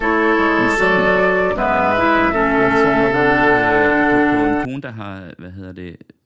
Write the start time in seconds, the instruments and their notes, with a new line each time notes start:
0.00 bassoon A3, clarinet E4, oboe A4, flute C#5
0.37 bassoon G#3
0.76 bassoon F#3, clarinet F#4, flute D5
1.55 bassoon G#3, clarinet B3, oboe B4, flute E5
1.96 clarinet E4
2.32 bassoon A3, clarinet C#4, oboe A4
3.11 bassoon D3, clarinet D4, flute F#5